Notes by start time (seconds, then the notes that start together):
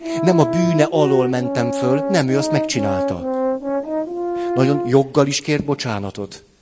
0.00 E4
0.91 F#4
1.33 C#4
2.26 D#4
2.71 C#4
3.17 C4
3.60 C#4
3.83 D#4
4.06 F4